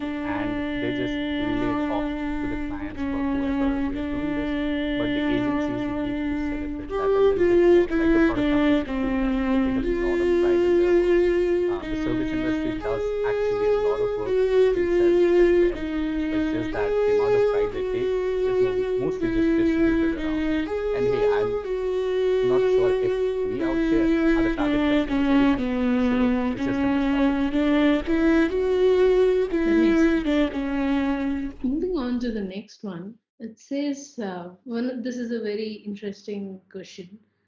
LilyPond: \new Staff \with { instrumentName = "viola" } { \time 4/4 \tempo 4 = 61 d'2. cis'4 | d'2. g'8 f'8 | e'8 d'8 c'4 f'2 | dis'4 gis'4. fis'8 f'4 |
dis'4 gis'4 fis'4. e'8~ | e'8 dis'8 gis'4 fis'2 | e'4 d'8 cis'8 b4 cis'4 | d'8 e'8 fis'4 e'8. d'16 cis'4 | }